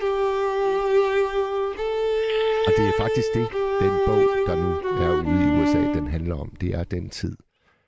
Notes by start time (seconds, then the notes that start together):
0.00 G4
1.76 A4
3.52 G4
4.82 F#4
5.24 D4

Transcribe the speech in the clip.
Mm. Og det er faktisk det, den bog, der nu er ude i USA, den handler om. Det er den tid,